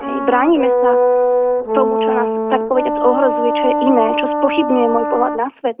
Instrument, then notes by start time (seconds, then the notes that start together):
trombone
0.00 C#4
0.56 B3
1.64 A3
2.71 D4